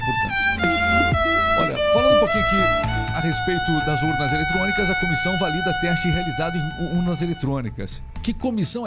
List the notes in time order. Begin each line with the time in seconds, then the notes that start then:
0.00 A5
0.29 G5
0.58 F5
1.13 E5
1.76 D5
2.27 E5
2.88 F#5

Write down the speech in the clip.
portanto. Olha, falando um pouquinho aqui a respeito das urnas eletrônicas, a comissão valida teste realizado em urnas eletrônicas. Que comissão